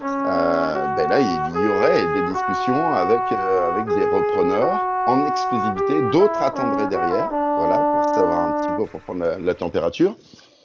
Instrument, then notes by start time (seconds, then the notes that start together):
trombone
0.00 C#4
0.74 F#4
1.54 G#4
2.33 F#4
3.86 G#4
4.60 F#4
5.76 G4
6.17 E4
6.53 C#4
6.92 F#4
7.11 E4
7.29 D4